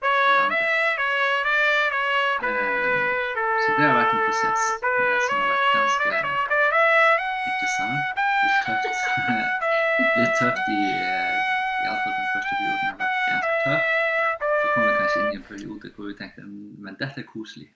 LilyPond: \new Staff \with { instrumentName = "trumpet" } { \time 4/4 \tempo 4 = 125 cis''4 e''4 cis''4 d''4 | cis''4 b'2 a'4~ | a'2 b'4 cis''4~ | cis''8 d''16 e''16 cis''8 d''8 e''4 fis''4~ |
fis''4 g''4 fis''2 | e''2 fis''2~ | fis''2 g''4 fis''4 | e''2 d''2 | }